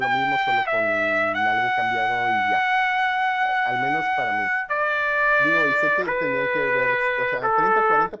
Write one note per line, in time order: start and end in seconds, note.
0.00 0.66 G5
0.66 1.34 E5
1.34 4.69 F#5
4.69 6.03 D5
6.06 7.41 B4
7.42 8.09 A4